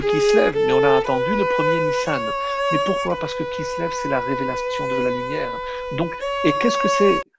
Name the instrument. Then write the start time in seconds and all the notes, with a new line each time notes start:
violin
0.01 G#4
0.53 A4
1.04 B4
2.05 C#5
3.10 B4
6.20 C#5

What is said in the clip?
Kislev, mais on a attendu le premier Nissan. Mais pourquoi? Parce que Kislev, c'est la révélation de la lumière. Donc, et qu'est-ce que c'est